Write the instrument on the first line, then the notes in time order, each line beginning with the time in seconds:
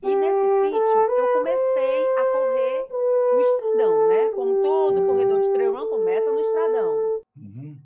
horn
0.02 G4
0.72 A4
1.08 B4
1.45 C5
2.90 B4
3.61 A4
4.32 G4
5.78 A4